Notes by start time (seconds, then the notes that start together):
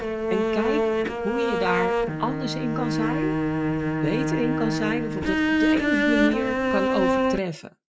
0.00 A3
1.08 A#3
2.07 D#3
5.24 D#4
5.80 D4
6.32 C4